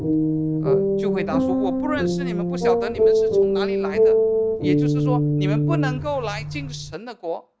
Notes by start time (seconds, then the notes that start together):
0.00 D#3
0.64 G3
1.31 C4
1.98 F3
2.61 A#3
2.97 A3
3.31 G3
3.94 A3
4.62 D3